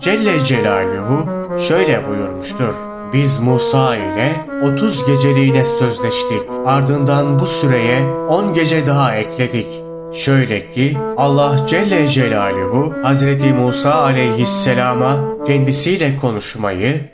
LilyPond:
\new Staff \with { instrumentName = "bassoon" } { \time 4/4 \tempo 4 = 121 cis'8 c'8 ais4 gis8 fis8 f8 dis8 | cis4 gis2 ais4 | dis'4 cis'4 b4 ais4 | b4 b,4 e2~ |
e1~ | e2 a8 b8 a4 | d'8 cis'8 b4 cis'4 d'8 cis'8 | b8 a8 g4 a4 d4 | }